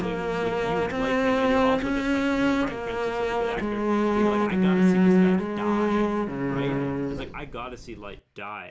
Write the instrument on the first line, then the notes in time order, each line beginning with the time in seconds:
cello
0.00 A#3
0.90 C4
1.82 C#4
2.67 A#3
3.60 G#3
4.50 F#3
5.38 G#3
6.27 C#3